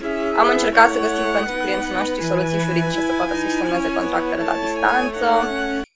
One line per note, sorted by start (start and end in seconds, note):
0.00 0.35 C#4
0.00 1.46 E4
0.00 0.71 G#4
0.00 0.75 E5
0.35 0.72 B3
0.71 1.46 A3
0.71 1.45 C#5
0.71 2.18 F#5
1.46 2.19 B3
1.46 2.18 D#4
1.46 3.66 B4
2.18 2.93 E3
2.18 5.11 E4
2.18 4.37 G#5
2.93 3.29 E4
3.29 3.66 D#4
3.66 4.02 C#4
3.66 5.84 C#5
4.02 4.37 B3
4.37 5.83 A3
4.37 4.76 A5
4.76 5.12 G#5
5.13 5.47 D#4
5.13 5.84 F#5
5.47 5.84 C#4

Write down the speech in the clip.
Am încercat să găsim pentru clienții noștri soluții juridice să poată să-și semneze contractele la distanță.